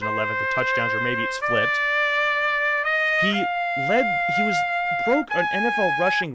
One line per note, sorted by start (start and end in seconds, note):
0.01 1.41 C5
1.41 2.84 D5
2.84 3.32 D#5
3.33 5.25 F5
5.29 6.25 G#5